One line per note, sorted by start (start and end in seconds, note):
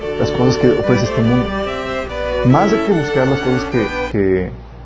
0.00 0.83 D3
0.00 0.84 F#4
0.00 0.81 A4
0.00 1.66 D5
0.81 1.04 G3
0.81 2.27 G4
0.81 1.02 B4
1.02 1.25 A3
1.02 1.23 C5
1.24 1.46 B3
1.24 1.85 D5
1.46 1.64 G3
1.64 2.05 C4
1.64 2.07 E5
1.85 2.06 C5
2.07 2.49 B3
2.07 2.51 B4
2.07 2.49 D5
2.27 2.48 F#4
2.49 2.91 C#4
2.49 2.89 E4
2.49 3.72 A4
2.49 2.90 E5
2.89 4.12 D4
2.89 3.31 D4
2.89 3.70 F#5
3.31 3.72 C#4
3.70 4.12 B3
3.70 4.12 B4
3.70 4.12 G5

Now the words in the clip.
las cosas que ofrece este mundo. Más de que buscar las cosas que, que,